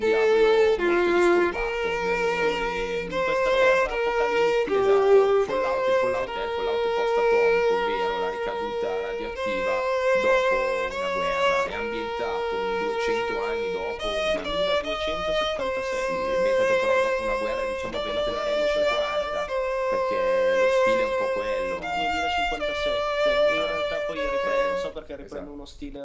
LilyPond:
\new Staff \with { instrumentName = "violin" } { \time 4/4 \tempo 4 = 77 a'4 f'4 ais'2 | c''4 ais'4 g'4 c''4 | ais'1 | c''2 cis''4 ais'4~ |
ais'2 dis''8 d''8 dis''4 | c''2. d''4~ | d''4 c''2. | f''4 d''2 cis''4 | }